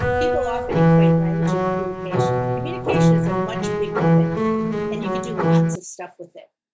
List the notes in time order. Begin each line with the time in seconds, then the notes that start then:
0.00 B3
0.74 E3
1.46 F#3
2.14 B2
2.92 E3
3.26 F#3
3.60 G#3
3.99 E3
4.35 A3
4.70 G#3
5.03 F#3
5.42 E3